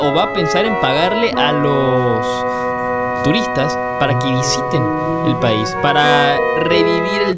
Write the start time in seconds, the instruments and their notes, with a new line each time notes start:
0.00 tuba C#4, trombone E4, saxophone G#4, trumpet E5
0.34 trombone G#4
0.64 trombone F#4, saxophone A#4
0.98 trombone E4
1.30 tuba B3, trombone F#4, saxophone B4, trumpet D#5
4.07 tuba B2
4.38 tuba C#3
4.74 tuba D#3
5.04 tuba E3
5.38 tuba F#3, trumpet C#5
5.72 saxophone A#4
6.01 tuba B3, saxophone B4, trumpet D#5
6.34 tuba A#3
6.67 tuba G#3, trombone G#4, trumpet E5